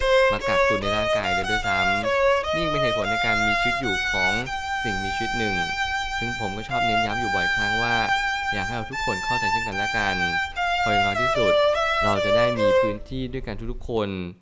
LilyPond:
\new Staff \with { instrumentName = "violin" } { \time 4/4 \tempo 4 = 148 c''4 cis''4 dis''4 f''8 fis''8 | f''4 cis''4 dis''4. f''8~ | f''4. fis''4. g''4~ | g''1~ |
g''8 f''4 g''2~ g''8~ | g''2 a''2 | g''2 f''4. e''8 | d''4 e''4 d''4 c''4 | }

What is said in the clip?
มากักตุนในร่างกายเลยด้วยซ้ำนี่เป็นเหตุผลในการมีชีวิตอยู่ของสิ่งมีชีวิตหนึ่งซึ่งผมก็ชอบเน้นย้ำอยู่บ่อยครั้งว่าอยากให้เราทุกคนเข้าใจซึ่งกันและกันพออย่างน้อยที่สุดเราจะได้มีพื้นที่ด้วยกันทุกๆคน